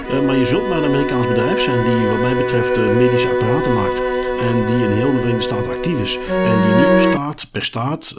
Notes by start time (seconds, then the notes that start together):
0.00 B3 F#4 B4 D#5
6.27 F#3 A#4 C#5
6.75 E4